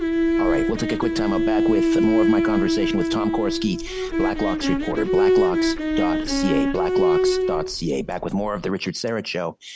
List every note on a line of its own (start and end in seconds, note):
0.00 0.72 E4
0.76 1.00 D#4
1.00 3.86 E4
3.86 4.10 F#4
4.11 4.35 E4
4.35 4.59 D#4
4.60 4.80 C#4
4.80 4.92 D#4
4.95 5.05 E4
5.05 5.52 F#4
5.52 5.76 E4
5.77 6.25 D#4
6.27 6.74 C#4
6.74 7.70 F#4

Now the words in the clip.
All right, we'll take a quick time out back with more of my conversation with Tom Korski, Blacklocks reporter, blacklocks.ca, blacklocks.ca. Back with more of the Richard Syrett Show